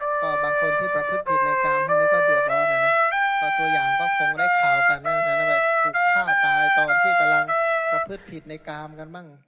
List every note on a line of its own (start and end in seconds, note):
0.00 1.25 D5
1.26 1.88 C5
1.88 2.49 D5
2.49 3.11 E5
3.11 4.36 G5
4.37 4.99 F5
5.04 5.93 E5
5.93 6.24 F5
6.26 6.87 G5
6.87 7.47 F5
7.47 8.09 E5